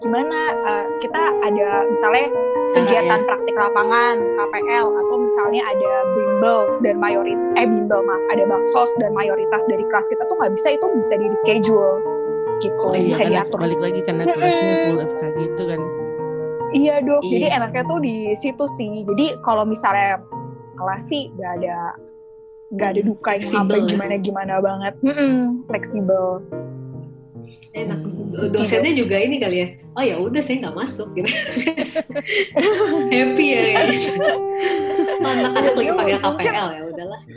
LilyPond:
\new Staff \with { instrumentName = "horn" } { \time 4/4 \tempo 4 = 53 ais'4 gis'8 ais'8 b'4 ais'4 | gis'4 c''4 f'4 ais'4 | a'1 | ais'2. a'4~ |
a'1~ | a'1~ | a'1~ | a'4 g'2. | }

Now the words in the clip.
gimana uh, kita ada misalnya kegiatan ya. praktik lapangan KPL atau misalnya ada bimbel dan mayoritas eh bimbel maaf ada baksos dan mayoritas dari kelas kita tuh nggak bisa itu bisa di reschedule. Gitu oh, iya, bisa diatur. balik lagi karena kelasnya full FK gitu kan. Iya dok iya. jadi enaknya tuh di situ sih. Jadi kalau misalnya kelas sih gak ada nggak ada duka yang sampai ya? gimana gimana banget. Mm -mm, fleksibel. Enak. Hmm. dosennya juga ini kali ya oh ya udah saya nggak masuk gitu. Happy ya anak-anak lagi iya, pakai KPL ya udahlah.